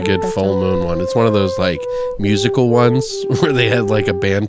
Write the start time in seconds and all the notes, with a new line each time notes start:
0.00 A4
0.46 B4
0.88 C5
1.74 B4
2.19 G4
2.65 A4
3.08 G4